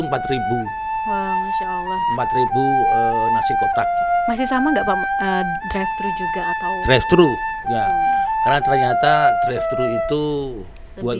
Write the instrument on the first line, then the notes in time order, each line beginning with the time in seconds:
flute
0.00 F#5
0.64 A5
1.85 A#5
2.18 A5
2.49 G5
3.11 A5
3.42 G5
3.73 F5
4.36 G5
5.60 A5
7.64 G5
8.25 A5
8.60 G5
8.88 F5
9.53 E5